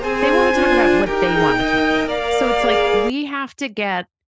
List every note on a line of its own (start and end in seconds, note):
0.00 0.54 C4
0.00 0.53 G#4
0.00 1.03 C5
0.00 1.06 G#5
0.54 1.05 D4
0.54 1.06 F4
1.06 2.06 D#4
1.06 1.31 G4
1.06 1.57 A#4
1.06 2.09 G5
1.31 1.57 G#4
1.57 2.60 A#4
1.57 2.07 D#5
2.06 3.10 A#3
2.06 3.10 D5
2.06 3.10 F5
2.60 3.10 G#4